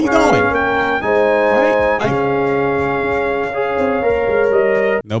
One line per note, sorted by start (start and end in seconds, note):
0.00 0.25 C#4
0.00 1.01 C#4
0.00 0.51 G#4
0.00 0.54 F5
0.25 0.50 B3
0.50 1.00 A#3
0.50 1.01 A#4
0.50 1.01 G5
1.01 2.02 G#3
1.01 2.01 D#4
1.01 2.00 C5
1.01 1.99 G#5
1.99 3.01 C#3
1.99 3.52 C#4
1.99 3.50 G#4
1.99 4.49 F5
3.01 3.76 C#4
3.52 4.02 G#4
3.52 5.01 C#5
3.78 4.01 C4
4.01 4.26 A#3
4.01 5.01 A#4
4.27 4.50 G#3
4.50 5.00 G3
4.50 5.01 D#5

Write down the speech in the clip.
you going? Right? Like, no